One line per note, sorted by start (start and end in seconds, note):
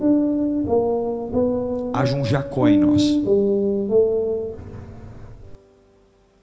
0.00 0.65 D4
0.66 1.31 A#3
1.33 1.95 B3
1.95 2.59 C#4
2.59 3.23 D4
3.25 3.89 G3
3.89 4.53 A3